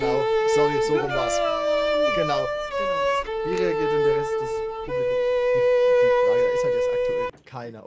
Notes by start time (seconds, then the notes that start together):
0.00 A4
1.10 D5
2.70 C#5
3.26 A4
4.88 B4